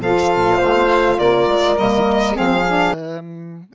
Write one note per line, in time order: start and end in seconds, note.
0.00 0.59 F3
0.00 1.76 F4
0.00 0.57 A4
0.00 1.19 F5
0.57 1.18 A3
0.57 1.15 C5
1.18 1.47 A#3
1.18 2.35 A#4
1.18 1.77 D5
1.47 1.76 G#3
1.76 2.36 G3
1.76 2.34 A#3
1.76 2.36 D#5
2.34 2.94 F3
2.34 2.63 C4
2.34 2.94 G#4
2.34 2.94 F5
2.67 2.94 D4